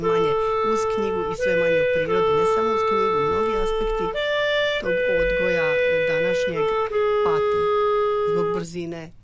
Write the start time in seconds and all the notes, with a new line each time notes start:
0.02 A4
1.38 B4
2.07 A4
4.14 D5
4.83 B4
6.53 A4
6.90 G#4